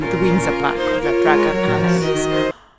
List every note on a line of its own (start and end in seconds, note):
0.00 0.49 A#2
0.00 0.74 C#4
0.00 0.97 F4
0.00 0.76 A#4
0.49 1.24 A#3
0.76 1.02 D#4
0.76 1.01 C5
1.00 1.52 F4
1.00 2.26 A#4
1.00 2.01 C#5
1.24 1.50 G#3
1.52 1.76 F#3
1.52 2.51 F#4
1.76 2.01 F3
2.01 2.51 D#3
2.01 2.51 D#5
2.30 2.51 C5